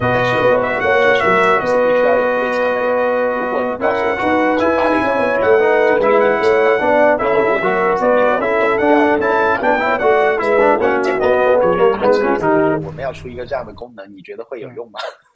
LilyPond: <<
  \new Staff \with { instrumentName = "trumpet" } { \time 4/4 \tempo 4 = 150 dis''4. e''8 fis''4 e''4 | dis''1~ | dis''4. fis''2 gis''8~ | gis''4. fis''4. e''8 fis''8~ |
fis''2 e''2 | d''4 e''4 fis''4 a''4 | g''4 fis''4 e''4 fis''8 e''8 | dis''4 cis''4 b'4 ais'4 | }
  \new Staff \with { instrumentName = "horn" } { \time 4/4 b'2 cis''4 ais'4 | b'1~ | b'4. ais'4 b'4.~ | b'8 cis''4. b'2 |
cis''4 d''4 a'4 ais'4 | b'4 a'2. | b'8 cis''8 d''4 b'4 fis'4~ | fis'4 gis'8 ais'8 dis'8 f'8 g'4 | }
  \new Staff \with { instrumentName = "trombone" } { \time 4/4 fis'1~ | fis'1~ | fis'4. e'4 fis'4 e'8~ | e'2 dis'4 e'4~ |
e'4 d'4 e'4 fis'4~ | fis'4 e'4 d'4 e'4 | d'8 e'8 fis'4 e'8 d'8 cis'4 | b4. ais8 b8 cis'8 dis'4 | }
  \new Staff \with { instrumentName = "tuba" } { \time 4/4 b,4 b4 ais4 fis4 | b1~ | b4. cis'4 dis'4 e'8 | dis'8 cis'8 b8 a4. gis4 |
a4 b4 cis'4 fis4 | b4 cis'4 d'4 cis'4 | b4 a4 gis4 ais4 | b4 f8 g8 gis4 dis4 | }
>>